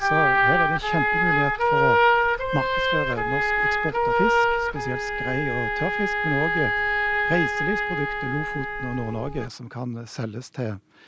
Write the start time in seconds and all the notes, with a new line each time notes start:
0.00 G4
0.81 G#4
1.58 A#4
2.39 C5
3.16 G#4
3.93 A#4
4.74 G#4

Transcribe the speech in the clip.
Så her er det en kjempemulighet for å markedsføre norsk eksport av fisk, spesielt skrei og tørrfisk, men òg reiselivsproduktet Lofoten og Nord-Norge, som kan selges til